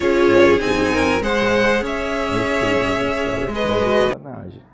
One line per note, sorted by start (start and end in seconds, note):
0.00 0.59 C#4
0.00 0.59 F4
0.00 0.92 G#4
0.00 0.60 C#5
0.59 1.21 C4
0.59 1.20 D#4
0.59 1.21 G#5
0.92 1.23 A#4
1.21 1.81 G#3
1.21 3.81 G#4
1.21 1.83 C5
1.21 1.84 F#5
1.81 3.47 C#4
1.81 3.51 C#5
1.81 3.54 E5
3.47 4.09 G#3
3.54 4.13 B4
3.54 4.13 D#5
3.81 4.12 F#4